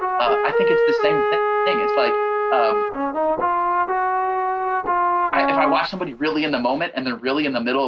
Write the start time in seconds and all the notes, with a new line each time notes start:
0.00 F#4
0.26 G#4
0.51 A#4
0.98 G#4
2.93 C#4
3.13 D#4
3.40 F4
3.87 F#4
4.86 F4
5.32 C#4